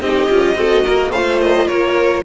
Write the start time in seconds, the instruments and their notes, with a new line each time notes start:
0.00 cello C4, viola D#4, violin G4 D#5
0.29 cello C#4, viola F4
0.54 cello C4, viola F#4, violin A4
0.83 cello A#3, violin A#4
1.10 cello A3, viola F4, violin C5 F5
1.41 violin D#5
1.67 cello A#3, violin A#4 C#5